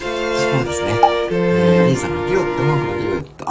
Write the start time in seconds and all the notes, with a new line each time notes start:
0.00 A3 F4 C5 F5
0.62 A#3 A#4 D5
1.28 F3 A4 C5
1.62 D#4
1.93 A#2 D4 F4 A#4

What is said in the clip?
そうですね。えー、リーさんがギロって音楽の授業やった。